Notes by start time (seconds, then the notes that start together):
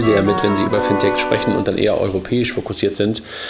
0.00 E3 G4 C#5 E5
0.25 F#3 F#4 A#4 C#5
0.47 E4
0.69 B3 D4 F#4 B4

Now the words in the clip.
sehr mit, wenn sie über Fintech sprechen und dann eher europäisch fokussiert sind.